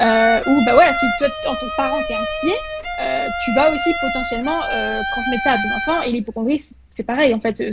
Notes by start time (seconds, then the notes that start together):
0.00 F#5
0.42 F5
1.20 D#5
2.84 F5
4.43 G5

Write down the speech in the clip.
où, bah voilà, si toi, en tant que parent, tu es inquiet, tu vas aussi potentiellement transmettre ça à ton enfant. Et l'hypochondrie, c'est pareil, en fait.